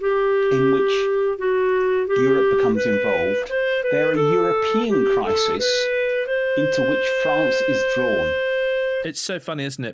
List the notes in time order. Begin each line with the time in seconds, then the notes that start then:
0.00 G4
1.38 F#4
2.06 G4
2.74 B4
3.49 C5
3.83 B4
4.15 A4
4.88 G4
5.24 A4
5.59 B4
6.26 C5